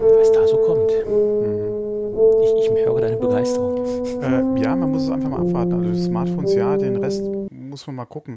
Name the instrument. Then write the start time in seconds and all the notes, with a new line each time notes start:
tuba
0.00 A3
1.05 G#3
2.15 A3
3.19 B3
4.26 C4
5.36 F3
6.42 G3